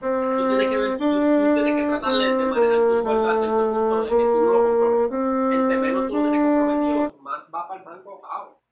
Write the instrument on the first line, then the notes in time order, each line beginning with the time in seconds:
bassoon
0.01 C4
0.98 D4
2.03 C4
2.54 A#3
3.03 A3
4.09 A#3
5.09 C4
6.11 D4